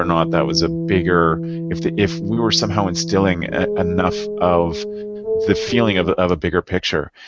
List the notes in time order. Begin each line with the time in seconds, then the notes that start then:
0.00 E3
3.49 G#3
5.23 A3
5.67 G3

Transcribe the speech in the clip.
or not that was a bigger, if the, if we were somehow instilling a, enough of the feeling of, of a bigger picture.